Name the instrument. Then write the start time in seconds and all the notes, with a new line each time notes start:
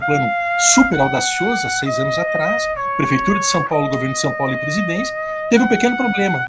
trumpet
0.00 F5
0.92 F#5
1.85 D#5
2.76 C#5
3.70 D#5
5.55 F#5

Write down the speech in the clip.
plano super audacioso há seis anos atrás, Prefeitura de São Paulo, Governo de São Paulo e Presidência, teve um pequeno problema,